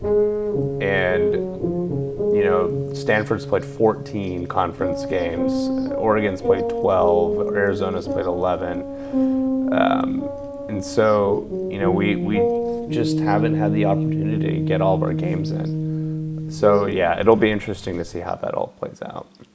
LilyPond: \new Staff \with { instrumentName = "tuba" } { \time 4/4 \tempo 4 = 112 gis4 cis4 gis8 fis8 f8 cis8 | gis4 cis2.~ | cis4 cis'4 c'4 cis'4 | ais4 gis2 cis'4~ |
cis'4 c'2 cis'4~ | cis'4 gis8 fis8 f4 ais4 | dis1~ | dis2. gis4 | }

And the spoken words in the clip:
and, you know, Stanford's played 14 conference games, Oregon's played 12, Arizona's played 11. Um, and so, you know, we, we just haven't had the opportunity to get all of our games in. So, yeah, it'll be interesting to see how that all plays out.